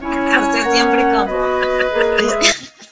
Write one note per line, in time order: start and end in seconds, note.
0.00 0.63 C#4
0.00 0.64 E4
0.00 1.24 C#5
0.00 0.63 G#5
0.63 1.26 A#3
0.63 1.26 C#4
0.63 1.25 F#5
1.24 1.89 B3
1.24 1.89 F#4
1.24 2.51 B4
1.24 2.20 D#5
1.90 2.20 A#3
1.90 2.52 G#4
2.20 2.52 G#3
2.20 2.52 E5